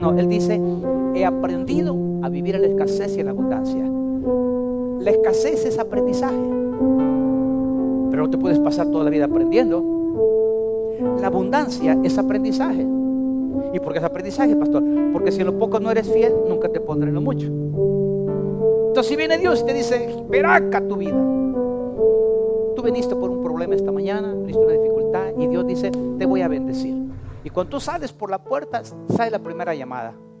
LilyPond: \new Staff \with { instrumentName = "tuba" } { \time 4/4 \tempo 4 = 71 f4 c'4 f4 g4 | c'4 b4 a4 b4 | c'2 d'4 e'4 | a4 b4 c'2 |
cis'4 d'4 g4 a4 | d4 g4 a4 ais4 | g4 c'8 b8 a4 b4 | g4 a4 b4 c'4 | }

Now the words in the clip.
No, él dice, he aprendido a vivir en la escasez y en la abundancia. La escasez es aprendizaje. Pero no te puedes pasar toda la vida aprendiendo. La abundancia es aprendizaje. ¿Y por qué es aprendizaje, pastor? Porque si en lo poco no eres fiel, nunca te pondré en lo mucho. Entonces, si viene Dios y te dice, veraca tu vida. Tú viniste por un problema esta mañana, viniste una dificultad, y Dios dice, te voy a bendecir. Y cuando tú sales por la puerta, sale la primera llamada.